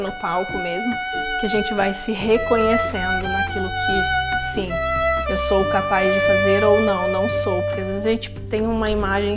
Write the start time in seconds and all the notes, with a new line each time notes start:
0.00 F#5
2.33 E5
2.94 F#5
3.23 G5
3.48 F#5
4.69 E5
5.25 D5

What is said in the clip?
no palco mesmo que a gente vai se reconhecendo naquilo que sim, eu sou capaz de fazer ou não, não sou, porque às vezes a gente tem uma imagem